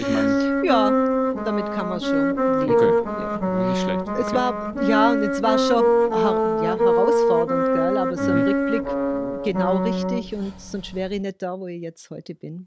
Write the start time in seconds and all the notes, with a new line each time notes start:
0.00 C#4
0.66 C4
1.34 G#3
2.00 C#4
2.36 C4
2.67 A#3
3.05 G#3
3.40 F#3
4.05 G#3
4.74 C#4
5.43 C4
5.77 A#3
6.08 A3
6.77 A#3
7.46 C4
8.14 C#4
8.83 C#3
9.54 F#3